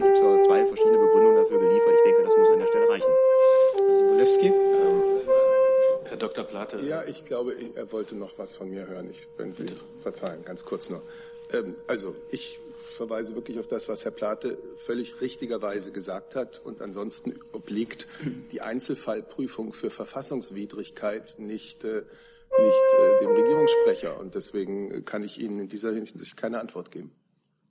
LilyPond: \new Staff \with { instrumentName = "horn" } { \time 4/4 \tempo 4 = 80 g'4 a'4 ais'4 a'8 ais'8 | c''4 g'2 c''4 | ais'1~ | ais'1~ |
ais'1~ | ais'1~ | ais'1~ | ais'2 c''4 ais'4 | }